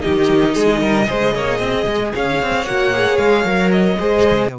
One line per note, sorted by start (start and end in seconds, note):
0.00 0.55 D#3
0.00 1.05 D#4
0.00 0.54 G4
0.00 2.11 D#5
0.54 0.80 G#3
0.54 0.80 G#4
0.80 1.07 G3
0.80 1.06 A#4
1.06 1.34 G#3
1.06 2.64 G#4
1.06 1.34 C5
1.34 1.59 A#3
1.34 1.58 C#5
1.58 1.85 C4
1.58 2.11 D#5
1.86 2.12 G#3
2.15 2.41 C#4
2.15 3.99 C#5
2.15 2.65 F5
2.41 2.65 C4
2.65 3.18 A#3
2.65 2.93 F#4
2.65 3.17 F#5
2.93 3.44 G#4
3.17 3.44 G#3
3.17 3.70 F5
3.44 3.97 F#3
3.44 3.97 A#4
3.71 4.49 D#5
3.99 4.49 G#3
3.99 4.49 G#4
3.99 4.49 C5